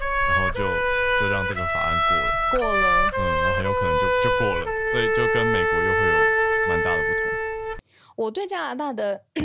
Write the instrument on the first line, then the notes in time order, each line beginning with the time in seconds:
oboe
0.00 C#5
0.54 B4
1.55 E5
2.60 D5
3.12 C5
3.63 B4
4.65 A4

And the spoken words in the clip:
然后就就让这个法案过了，过了，嗯，然后很有可能就就过了，所以就跟美国又会有蛮大的不同。我对加拿大的